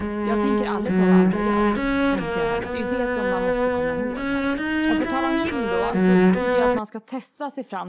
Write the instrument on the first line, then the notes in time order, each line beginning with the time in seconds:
cello
0.00 G#3
0.87 F#3
1.32 G#3
1.75 C#4
2.18 A#3
2.64 B3
4.16 C#4
4.57 D#4
5.04 E4
5.49 A#3
5.93 F#3
6.34 B3